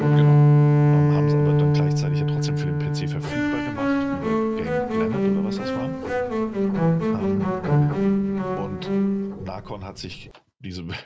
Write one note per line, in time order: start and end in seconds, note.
0.00 3.26 D3
3.29 3.75 D4
3.75 4.21 C#4
4.22 4.65 A3
4.65 4.88 B3
4.89 5.11 A3
5.11 5.58 G3
5.58 6.04 C4
6.07 6.30 B3
6.30 6.52 A3
6.52 6.76 G3
6.76 6.99 E3
7.00 7.18 A3
7.18 7.41 G3
7.42 7.66 F#3
7.67 7.90 D3
7.93 8.38 G3
8.38 8.84 F#3
8.84 9.31 G3